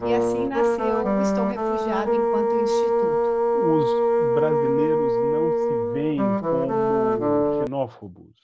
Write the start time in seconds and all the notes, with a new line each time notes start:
0.00 A#2
0.54 A#3
0.78 A3
1.03 G3
1.55 A3
2.04 A#3
6.17 G3
6.41 E3
6.67 A3
7.18 D3